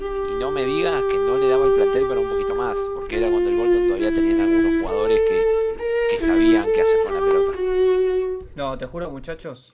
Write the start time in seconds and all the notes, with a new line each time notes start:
0.00 G4
3.10 F4
3.99 E4
4.88 A4
5.78 A#4
6.20 E4
6.63 A4
7.08 G4
7.53 F#4